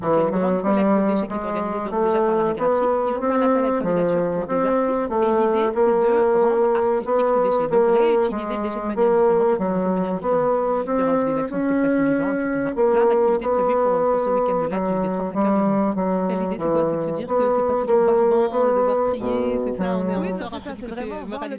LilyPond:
\new Staff \with { instrumentName = "bassoon" } { \time 4/4 \tempo 4 = 94 e8 fis8 g4 gis4 a4 | b4 c'4 f4 c'4 | a4 ais2 b4 | ais4 gis4 ais4 fis4 |
b4 c'4 cis'2 | ais4 b2 fis4 | g4 fis4 e4 b4 | ais4 b4 b,4 fis4 | }